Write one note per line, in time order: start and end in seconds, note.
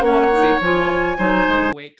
0.00 0.57 A#3
0.00 0.30 C#4
0.00 1.17 C#5
0.00 0.58 F#5
0.32 0.60 D#4
0.60 1.17 F3
0.60 1.18 F4
0.60 1.73 G#5
1.18 1.46 F#3
1.18 1.73 D#4
1.18 1.73 C5
1.47 1.73 G#3